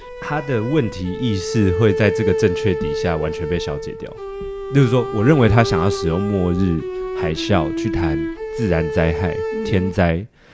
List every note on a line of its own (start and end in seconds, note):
0.00 1.04 B4
1.04 4.17 A4
4.17 6.78 G4
6.78 7.31 F#4
7.35 8.36 E4
8.36 9.94 A4